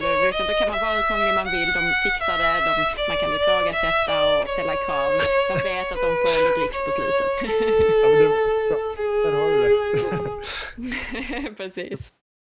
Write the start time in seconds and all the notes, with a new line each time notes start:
0.00 C#5
0.32 D#5
0.72 E5
1.45 F#5
2.20 E5
2.97 D5
3.72 E5
4.07 D5
4.45 C#5
5.95 B4
6.72 C#5
7.46 A4
8.95 G#4